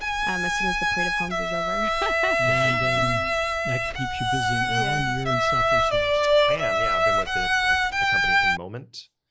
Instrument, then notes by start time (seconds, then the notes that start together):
violin
0.00 G#5
1.30 E5
3.95 F#5
5.25 E5
5.90 D5
6.59 E5
7.26 F#5
7.91 G5